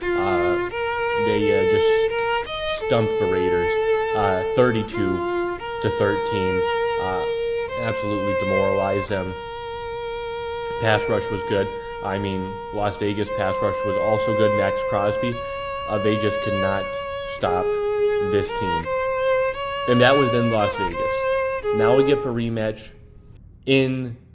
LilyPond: \new Staff \with { instrumentName = "violin" } { \time 4/4 \tempo 4 = 86 f'4 ais'4 a'4 ais'8 dis''8 | a'2. f'4 | ais'2. c''4~ | c''4 ais'2.~ |
ais'2. c''4~ | c''2 cis''2~ | cis''4 gis'4. ais'8 c''4 | cis''4. c''16 ais'16 c''4 gis'4 | }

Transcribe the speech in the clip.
Uh, they uh, just stump the Raiders, uh, 32 to 13. Uh, absolutely demoralize them. Pass rush was good. I mean, Las Vegas pass rush was also good. Maxx Crosby, uh, they just could not stop this team, and that was in Las Vegas. Now we get the rematch in